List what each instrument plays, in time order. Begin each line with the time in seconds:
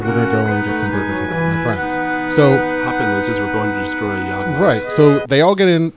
0.00 double bass A#3, clarinet C#4 F#5, trumpet F#4
0.46 double bass B3, clarinet D#4, trumpet B4
0.68 double bass A3
0.90 double bass G#3, clarinet G#5
1.09 double bass F#3
1.32 double bass E3, clarinet E4
1.74 double bass B3, clarinet D#4 F#5
4.83 clarinet G#4 D#5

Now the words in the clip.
We're going to go and get some burgers with my friends. So Hop in, losers. We're going to destroy Yawgmoth. Right. So they all get in.